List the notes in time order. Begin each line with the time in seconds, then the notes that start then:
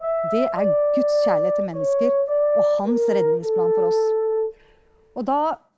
0.00 E5
0.56 D5
1.72 C#5
2.27 D5
2.85 A#4
3.41 A4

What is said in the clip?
Det er Guds kjærlighet til mennesker og hans redningsplan for oss. Og da